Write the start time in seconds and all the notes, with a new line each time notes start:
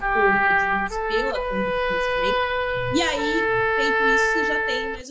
0.00 G4
0.90 A4
1.33 B4
3.15 A4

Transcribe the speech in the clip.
conta de luz pela conta do financiamento. E aí, feito isso, você já tem mais